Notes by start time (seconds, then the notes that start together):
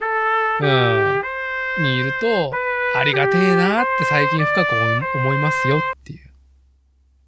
0.00 A4
0.62 G4
1.22 C5
2.51 B4
3.12 G4
3.76 C5
4.38 D5
5.01 C5